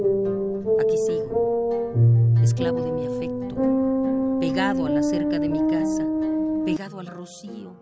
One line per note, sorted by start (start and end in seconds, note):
0.00 0.64 G3
0.64 1.29 A3
1.30 1.94 A#3
1.94 2.57 A#2
2.57 3.54 B3
3.56 4.85 C4
4.85 5.50 D4
5.50 6.77 D#4